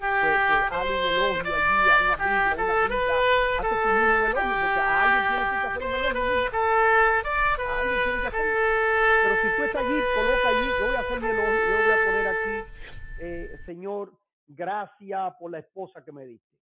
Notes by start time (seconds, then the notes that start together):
0.00 G4
0.71 C5
1.44 D5
2.18 G4
2.57 A4
2.89 B4
3.62 A4
4.35 G4
5.79 C5
6.13 B4
6.52 A4
7.24 D5
7.58 B4
8.32 A4
9.75 B4
11.21 A4